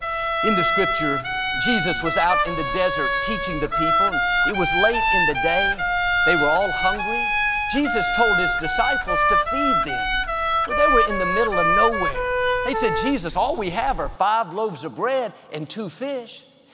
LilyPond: \new Staff \with { instrumentName = "oboe" } { \time 4/4 \tempo 4 = 146 e''2. fis''4~ | fis''4 e''8 d''8 cis''2~ | cis''4 e''4 f''4 g''4 | a''4 g''4 f''2 |
fis''4 gis''2 f''4~ | f''4 fis''4 d''4 e''4 | fis''4 e''4 d''4 cis''4 | d''4 cis''8 b'4. a'4 | }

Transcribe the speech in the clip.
In the scripture, Jesus was out in the desert teaching the people, and it was late in the day. They were all hungry. Jesus told his disciples to feed them. Well, they were in the middle of nowhere. They said, Jesus, all we have are five loaves of bread and two fish.